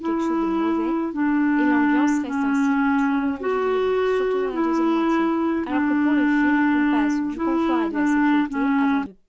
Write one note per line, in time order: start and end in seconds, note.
0.00 1.13 E4
1.13 2.25 D4
2.25 3.38 C#4
3.40 4.52 F#4
4.52 5.66 E4
5.68 7.35 D4
7.35 7.91 E4
7.91 8.48 D4
8.48 9.05 C#4